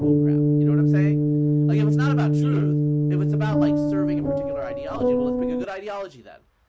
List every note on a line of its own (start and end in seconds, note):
0.00 3.52 D3
3.52 4.22 D4
4.24 4.95 C#4
5.00 5.64 B3